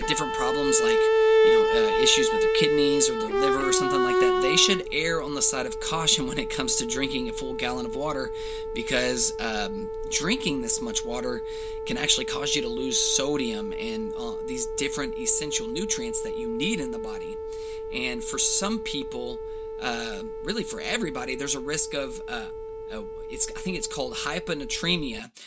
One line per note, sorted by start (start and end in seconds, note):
0.01 3.29 A4
3.29 3.59 G4
3.61 4.81 F#4
4.83 25.19 A4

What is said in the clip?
different problems like, you know, uh, issues with their kidneys or their liver or something like that, they should err on the side of caution when it comes to drinking a full gallon of water because um, drinking this much water can actually cause you to lose sodium and uh, these different essential nutrients that you need in the body. And for some people, uh, really for everybody, there's a risk of uh, uh, it's I think it's called hyponatremia,